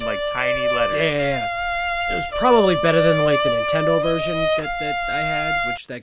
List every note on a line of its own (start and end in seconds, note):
0.00 1.15 D5
1.17 2.32 F5
2.32 4.03 D5
4.03 4.60 D#5
4.63 5.77 F5